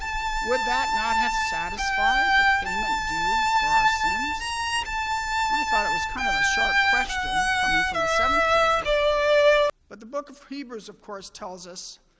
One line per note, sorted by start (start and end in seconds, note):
0.00 1.76 A5
1.77 2.65 G5
2.65 4.40 A5
4.40 4.84 A#5
4.85 6.17 A5
6.17 7.05 G5
7.08 7.93 F#5
7.93 8.82 E5
8.84 9.70 D5